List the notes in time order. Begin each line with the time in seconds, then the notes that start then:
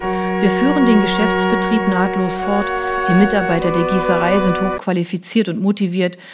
0.00 F#3 F#4 A#4 C#5
2.37 A#3 C#5 F#5
3.58 B3 B4 D5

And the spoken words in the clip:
Wir führen den Geschäftsbetrieb nahtlos fort. Die Mitarbeiter der Gießerei sind hochqualifiziert und motiviert.